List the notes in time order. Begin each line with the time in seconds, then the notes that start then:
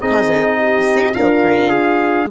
0.00 C4 D#4 G#4 D#5
0.57 G4
1.14 D4 F4 A#4 F5
1.69 G#4